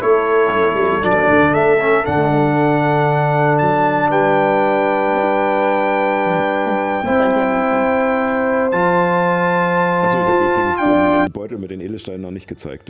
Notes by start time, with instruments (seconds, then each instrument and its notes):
0.00 tuba A3, trombone E4, horn A4, trumpet C#5
0.74 tuba G3
1.01 tuba F#3, trombone D4, trumpet D5
1.29 tuba D3
1.54 tuba A3, trumpet E5
1.80 trombone C#4
2.04 tuba D3, trombone D4, trumpet F#5
3.58 tuba F#3, trumpet A5
4.09 tuba G3, horn B4, trumpet G5
7.05 tuba C4, trombone E4, horn C5
8.71 tuba F3, trombone F4, trumpet A5
10.28 tuba F4
10.76 tuba D4, horn D5, trumpet G5